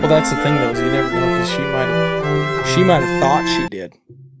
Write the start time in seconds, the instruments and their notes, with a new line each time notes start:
0.00 double bass A3, viola C4, trumpet A4, violin F5
0.35 double bass B3, viola D4
0.72 double bass C4, viola E4, trumpet G4, violin E5
1.10 double bass F3, viola F4, trumpet A4
1.47 viola G4, trumpet B4, violin D5
1.85 double bass E3
2.20 double bass D3, trumpet C5, violin E5
2.59 double bass C3
2.96 double bass F3, viola F4, violin A5
3.32 viola E4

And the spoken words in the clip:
well that's the thing though is you never know because she might have she might have thought she did